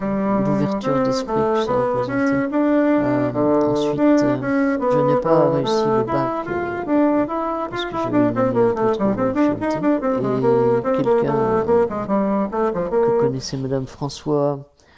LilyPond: \new Staff \with { instrumentName = "bassoon" } { \time 4/4 \tempo 4 = 144 g2 c'4 a4 | b4 cis'4 d'2 | d4. d'4 cis'4 b8~ | b8 e4 a4 e'4 f'8~ |
f'8 d'4 e'4 f'8 e'8 d'8 | c'8 ais8 a8 g8 c'8 d'8 dis'8 d'8 | c'8 gis8 ais4 c'8 ais8 a4 | ais8 gis8 g4 a8 f8 ais4 | }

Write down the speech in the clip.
l'ouverture d'esprit que ça représentait. Euh, ensuite, euh, je n'ai pas réussi le bac euh, parce que j'avais une année un peu trop chahutée. Et quelqu'un que connaissait Madame François